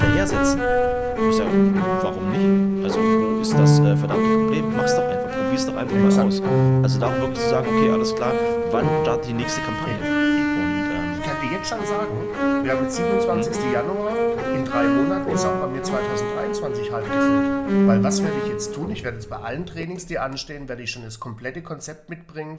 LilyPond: \new Staff \with { instrumentName = "double bass" } { \time 4/4 \tempo 4 = 102 d'8 cis'8 b4 a8 g8 fis4 | g4 a4 d4 a4 | b4 c'4 g4 c4 | c'8 ais8 a4 ais4 dis4 |
dis'4 d'2 dis'4 | gis4 cis'8 c'8 ais4 gis4 | ais8 c'8 cis'4 fis4 gis4~ | gis4 cis'4 g4 gis4 | }